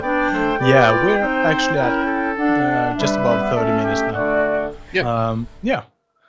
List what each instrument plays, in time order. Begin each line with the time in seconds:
0.00 bassoon B3, clarinet D4, oboe D5, flute G5
0.32 bassoon A3, oboe C5
0.58 bassoon B3, clarinet G4, oboe D5
0.87 clarinet F4
1.17 bassoon C4, clarinet D#4, oboe C5
1.76 bassoon C#4, clarinet E4, oboe A#4
2.05 oboe A4
2.36 clarinet D4, bassoon D4, flute F#5
2.95 bassoon G3, oboe B4, flute E5
3.24 clarinet C#4
3.38 clarinet B3
3.54 bassoon A3, clarinet C#4, oboe A4
3.83 oboe G4
4.12 bassoon D3, clarinet A3, oboe F#4, flute D5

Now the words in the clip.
yeah we're actually at uh, just above 30 minutes now Yeah. um yeah